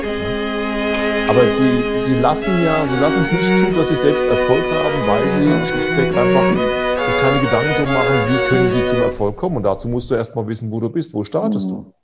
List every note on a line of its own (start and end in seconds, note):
0.00 2.42 G#3
0.00 2.43 C4
0.00 2.83 G#4
0.00 2.40 D#5
2.40 2.86 C#4
2.40 3.29 C#4
2.40 2.84 E5
2.86 3.29 A#3
2.86 3.27 F#4
2.86 3.71 F#5
3.27 3.73 F#3
3.27 4.99 F#4
3.27 3.71 A#4
3.71 4.79 B3
3.71 6.11 B4
3.71 5.45 D#5
4.79 5.00 A#3
4.99 5.21 G#3
4.99 5.43 G#4
5.23 5.45 F#3
5.45 5.66 E3
5.45 6.96 F#4
5.45 6.11 F#5
5.69 5.90 D#3
5.90 6.11 E3
6.11 6.54 F#3
6.11 6.54 A#4
6.11 6.55 C#5
6.54 7.40 B3
6.54 6.96 B4
6.54 6.98 D#5
6.96 7.39 G#4
6.96 7.61 C#5
6.96 7.41 F5
7.40 7.61 A#3
7.40 7.86 A#4
7.40 7.85 F#5
7.65 7.84 B3
7.65 7.84 D#5
7.84 8.04 C#4
7.84 8.30 G#4
7.84 8.93 C#5
7.84 8.27 F5
8.04 8.26 B3
8.27 8.50 A#3
8.27 9.18 F#4
8.27 8.70 F#5
8.52 8.71 F#3
8.71 9.14 B3
8.71 9.14 D#5
8.94 9.16 B4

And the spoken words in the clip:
Ja? Aber sie, sie lassen ja, sie lassen es nicht zu, dass sie selbst Erfolg haben, weil sie ja. schlichtweg einfach sich keine Gedanken drum machen, wie können sie zum Erfolg kommen. Und dazu musst du erstmal wissen, wo du bist, wo startest du.